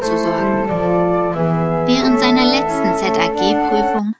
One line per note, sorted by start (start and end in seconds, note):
0.00 0.35 A3
0.00 0.68 E4
0.00 1.34 A4
0.00 0.67 C5
0.36 0.69 G3
0.67 1.34 F3
0.67 1.35 F4
0.67 1.33 D5
1.33 2.00 E3
1.33 2.02 B3
1.33 2.01 G#4
1.33 3.33 E5
2.01 2.36 A3
2.01 2.33 C#4
2.01 3.99 A4
2.33 2.68 B3
2.33 2.66 D4
2.66 3.01 C#4
2.66 2.99 E4
3.02 3.34 A3
3.02 3.33 C#4
3.33 3.65 D4
3.33 3.99 D4
3.33 3.99 F#5
3.65 3.99 C#4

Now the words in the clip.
zu sorgen. Während seiner letzten ZAG-Prüfung